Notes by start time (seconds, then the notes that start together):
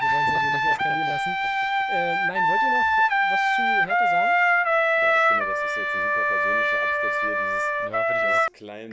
0.00 A5
0.78 G5
2.34 A5
3.09 G5
3.88 F5
4.64 E5
5.40 D5
7.92 E5